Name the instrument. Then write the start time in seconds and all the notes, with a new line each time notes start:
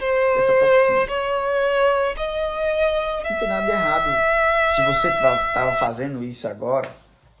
violin
0.00 C5
1.08 C#5
2.16 D#5
3.23 E5